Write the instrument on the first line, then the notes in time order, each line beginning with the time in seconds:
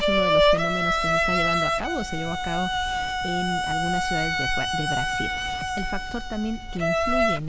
violin
0.00 D5
0.58 E5
1.84 F#5
6.80 E5